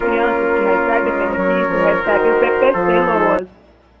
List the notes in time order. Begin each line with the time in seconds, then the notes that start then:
0.00 A#3 C#4 F4 A#4
1.02 G#3
1.32 F#3 A#4 C#5
1.67 F3
2.02 D#3 F#4 C5
2.73 F3 F4 A4
3.10 D#4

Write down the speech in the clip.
crianças que recebem benefício recebem o BPC LOAS,